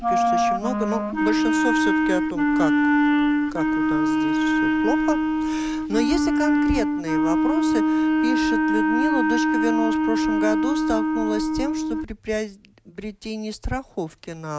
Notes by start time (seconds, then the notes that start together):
0.00 A#3
0.59 G#3
1.13 D#4
2.34 D4
3.52 D#4
5.88 D4
7.03 D#4